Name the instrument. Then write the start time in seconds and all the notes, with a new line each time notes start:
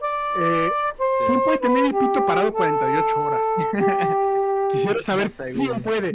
saxophone
0.00 D5
0.98 C5
1.59 B4
1.89 G4
2.52 A4
3.75 G4